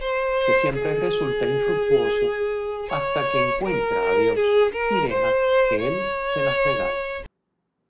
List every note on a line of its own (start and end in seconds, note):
0.00 0.72 C5
0.73 2.88 G#4
2.88 3.61 C#5
3.65 4.35 A#4
4.35 4.72 G#4
4.72 5.08 A#4
5.09 5.78 C5
5.78 7.23 C#5